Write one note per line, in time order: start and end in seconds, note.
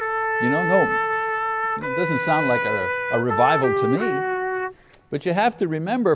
0.00 1.81 A4
1.81 3.26 B4
3.29 3.63 A4
3.63 3.99 G4
4.00 4.72 F#4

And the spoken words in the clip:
You know, no, you know, it doesn't sound like a, a revival to me. But you have to remember